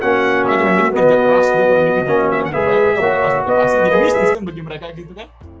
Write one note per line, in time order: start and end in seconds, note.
0.00 0.93 A#3
0.00 0.91 C#4
0.00 2.51 F#4
0.00 0.46 F#5
0.47 0.93 E5
0.91 2.06 B3
0.91 2.30 D#5
2.06 2.52 A#3
2.06 2.52 C#4
2.30 2.42 E5
2.44 2.52 F#5
2.51 2.99 G#3
2.51 2.98 G#4
2.51 2.97 B4
2.51 3.44 E5
2.98 3.45 A#3
2.98 3.91 F#4
2.98 3.44 C#5
3.45 3.89 B3
3.45 4.35 B4
3.45 4.13 D#5
3.89 4.12 A#3
3.89 4.35 G#4
4.13 4.35 G#3
4.13 4.35 E5